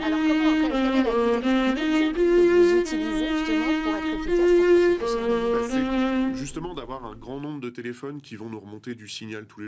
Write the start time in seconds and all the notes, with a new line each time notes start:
0.00 D#4
0.70 C4
1.05 A#3
1.42 C4
1.76 D#4
2.15 F4
2.85 D#4
4.27 F4
5.00 A#3
5.69 C4